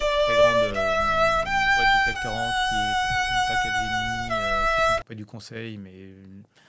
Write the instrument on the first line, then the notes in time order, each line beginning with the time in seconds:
violin
0.00 D5
0.74 E5
1.45 G5
2.15 F#5
4.29 E5